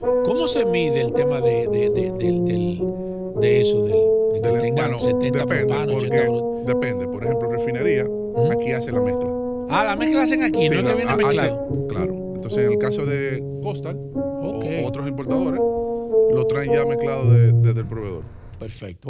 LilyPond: \new Staff \with { instrumentName = "tuba" } { \time 4/4 \tempo 4 = 108 b4 ais4 b8 ais8 gis8 fis8 | f4 fis4 gis4 a4 | ais4 b4 gis4 ais4 | b4 ais4 gis4 ais4 |
b4. cis'8 dis'4 ais8 b8 | gis8 cis'8 cis8 fis4 gis4 cis8~ | cis4. cis'2 c'8 | ais4 a4 ais4 ais,4 | }